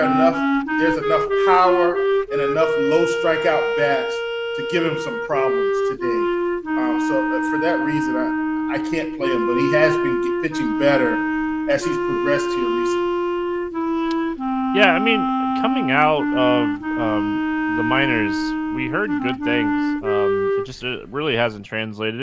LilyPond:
\new Staff \with { instrumentName = "clarinet" } { \time 4/4 \tempo 4 = 93 c'8 cis'8 dis'8 gis'8 g'8 f'8 g'8 gis'8 | ais'1~ | ais'16 g'4 f'4 dis'4.~ dis'16~ | dis'2~ dis'16 f'4.~ f'16~ |
f'16 dis'2 f'4.~ f'16~ | f'4~ f'16 e'4 c'4.~ c'16~ | c'4 d'4 dis'2~ | dis'4. d'16 c'16 d'4 g'4 | }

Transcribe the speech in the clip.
are enough there's enough power and enough low strikeout bats to give him some problems today. Um, so uh, for that reason, I I can't play him, but he has been get, pitching better as he's progressed here recently. Yeah, I mean, coming out of um, the minors, we heard good things. Um, it just it really hasn't translated.